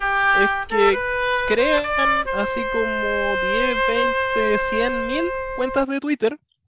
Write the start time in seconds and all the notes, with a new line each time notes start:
0.00 G4
0.70 A4
0.92 B4
1.57 C5
1.83 D5
2.25 C5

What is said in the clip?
es que crean así como 10, 20, 100 mil cuentas de Twitter